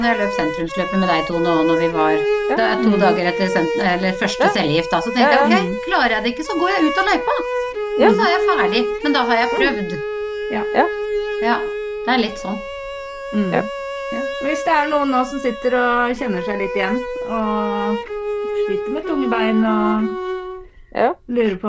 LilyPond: \new Staff \with { instrumentName = "violin" } { \time 4/4 \tempo 4 = 93 b'4 cis''4 b'4 gis'4 | fis'8 gis'8 ais'4 b'2~ | b'2 cis''4 b'4 | gis'2 ais'4 gis'4~ |
gis'2. cis''4~ | cis''1~ | cis''4 b'2 ais'4 | gis'4. fis'4 f'8 fis'4 | }